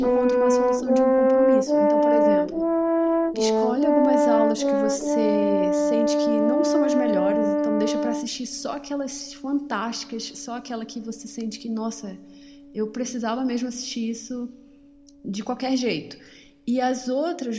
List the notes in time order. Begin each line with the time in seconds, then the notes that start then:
0.01 B3
0.86 C4
1.66 D4
2.51 E4
3.33 A3
3.75 D4
4.57 C#4
5.00 D4
8.32 C#4